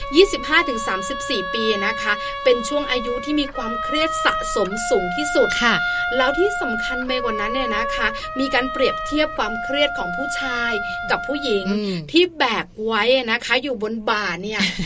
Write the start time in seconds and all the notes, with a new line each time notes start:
0.00 C#5
3.53 D#5
4.70 F5
7.06 C#5
8.21 D#5
9.42 F5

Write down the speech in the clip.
25ถึง 34 ปีนะคะ เป็นช่วงอายุที่มีความเครียดสะสมสูงที่สุดค่ะแล้วที่สำคัญไปกว่านั้นเนี่ยนะคะมีการเปรียบเทียบความเครียดของผู้ชายกับผู้หญิงอืมที่แบกไว้นะคะ อยู่บนบ่าเนี่ย